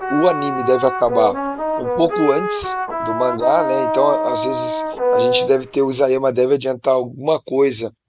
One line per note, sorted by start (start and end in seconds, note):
0.00 1.04 F#4
1.08 1.32 B3
1.32 1.57 C#4
1.57 1.82 D#4
1.82 2.08 B3
2.09 2.61 G#4
2.62 2.88 F#4
2.90 3.40 E4
3.40 4.96 D#4
4.98 5.50 B3